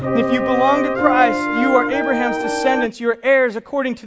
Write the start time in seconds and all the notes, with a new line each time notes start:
0.00 C4 G4 C5 D#5
0.95 D4 F4 F5
1.45 A#4
1.88 D#4 G5
2.41 D4